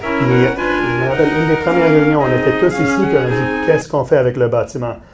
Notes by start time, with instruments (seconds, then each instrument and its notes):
0.00 double bass C#4, clarinet E4, violin A#4, trumpet E5
0.30 trumpet F#5
0.54 double bass D4, clarinet F4, violin B4, trumpet G#5
0.81 violin A#4
1.10 double bass D#4, clarinet D#4, trumpet F#5
1.63 double bass A#3, clarinet C#4, trumpet F5
2.19 double bass C4, clarinet D#4, violin G#4, trumpet D#5
2.70 clarinet C#4, double bass C#4, trumpet F5
3.01 trumpet F#5
3.25 double bass C4, clarinet D#4, trumpet G#5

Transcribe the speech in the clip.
Puis euh, je me rappelle, une des premières réunions, on était tous ici, puis on a dit, qu'est-ce qu'on fait avec le bâtiment?